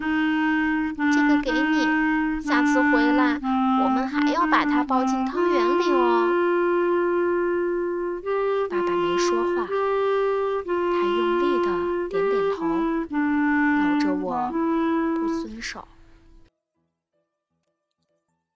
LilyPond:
\new Staff \with { instrumentName = "clarinet" } { \time 4/4 \tempo 4 = 124 dis'2 d'4 dis'4~ | dis'4 d'2 c'4~ | c'8 d'8 dis'8 d'8 c'4 f'4~ | f'1~ |
f'4 g'4 f'2 | g'2 f'2~ | f'4 g'4 e'4 d'4~ | d'4. b8 e'2 | }